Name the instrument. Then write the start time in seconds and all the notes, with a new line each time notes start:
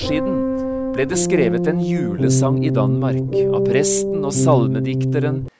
tuba
0.02 C4
1.10 F3
2.18 C3
3.30 G3
4.33 C3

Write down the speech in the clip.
siden, ble det skrevet en julesang i Danmark av presten og salmedikteren